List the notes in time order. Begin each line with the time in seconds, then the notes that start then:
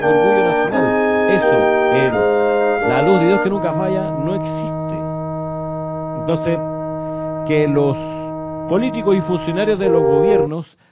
0.00 A#3 D4 A#4 G5
0.71 C4 D#4 G#4 G#5
1.40 A#3 G4 G5
2.11 G#3 C5 F5
2.80 A#3 D4 A#4
3.49 D#3 D#4 G5
9.78 A#3 G4